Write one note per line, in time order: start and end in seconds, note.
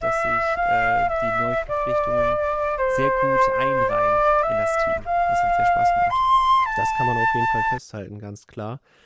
0.01 0.56 E5
0.56 1.08 F5
1.08 1.64 E5
1.68 2.78 D5
2.78 3.89 C5
3.89 4.43 D5
4.43 4.98 E5
5.05 6.10 F5
6.10 6.65 C6
6.65 7.77 A5